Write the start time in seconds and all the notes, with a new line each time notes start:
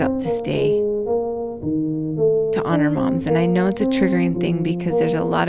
0.00 C4
0.25 A#3
0.55 G#3
1.06 A#3
1.62 D#3
2.16 A3
2.70 D4
2.95 C4
3.26 A#3
3.79 C4
4.34 F3
4.89 A#3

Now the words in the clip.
out this day to honor moms and i know it's a triggering thing because there's a lot